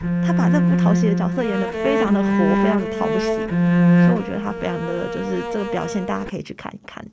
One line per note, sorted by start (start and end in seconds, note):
0.02 1.39 F3
1.39 1.73 A#3
1.73 2.07 A3
2.09 2.78 G3
2.78 3.48 A3
3.50 4.16 F3
4.16 6.26 A#3